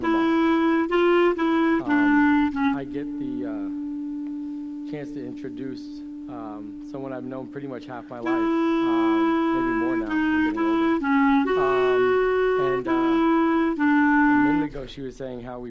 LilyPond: \new Staff \with { instrumentName = "clarinet" } { \time 4/4 \tempo 4 = 131 e'2 f'4 e'4 | d'4. cis'8 d'2~ | d'1~ | d'1~ |
d'2 e'2~ | e'2 dis'4 e'4 | cis'4 fis'2. | e'2 d'2 | }